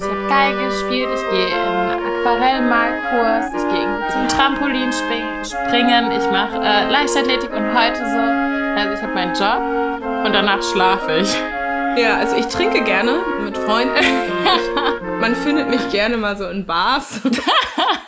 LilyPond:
<<
  \new Staff \with { instrumentName = "flute" } { \time 4/4 \tempo 4 = 120 d''2 dis''4 f''4 | cis''4 dis''4 f''8 fis''8 gis''4 | g''4 gis''2 f''4 | fis''4 f''8 dis''8 cis''4 dis''4 |
f''4 dis''4 gis''4 fis''4 | f''8 dis''8 cis''4 dis''4 f''4 | fis''4 f''8 dis''8 cis''4 dis''4 | f''8 dis''8 cis''4 c''8 ais'4. | }
  \new Staff \with { instrumentName = "oboe" } { \time 4/4 b'2 c''2 | ais'4 gis'2 ais'4~ | ais'4 c''2 gis'4 | ais'4 c''4 ais'4 gis'4~ |
gis'2. ais'4 | c''4 ais'4. gis'4. | ais'4 c''4 ais'4 a'8 ais'8 | c''4. ais'8 a'4 f'4 | }
  \new Staff \with { instrumentName = "clarinet" } { \time 4/4 g'2. f'4~ | f'4 dis'4 cis'8 dis'8 f'4 | dis'2. cis'4~ | cis'4 c'4 f'4 dis'4 |
cis'2 dis'4 cis'4 | c'4 f'4 dis'4 cis'4~ | cis'4 c'4 f'4 fis'4 | f'2 dis'8 cis'4. | }
  \new Staff \with { instrumentName = "bassoon" } { \time 4/4 g2 c'8 ais8 a4 | ais4 c'4 cis'4 d'4 | dis'4 gis2 cis'4 | ais4 a4 ais4 c'4 |
cis'2 c'4 ais4 | a4 ais4 c'4 cis'4 | ais4 a4 ais8 cis'8 c'8 ais8 | a8 f8 ais4 f4 ais,4 | }
>>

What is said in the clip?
ich habe Geige gespielt, ich gehe in Aquarellmalkurs, ich gehe irgendwie zum Ja. Trampolin spring- springen, ich mache äh, Leichtathletik und heute so, also ich habe meinen Job und danach schlafe ich. Ja, also ich trinke gerne mit Freunden. Und ich, man findet mich gerne mal so in Bars.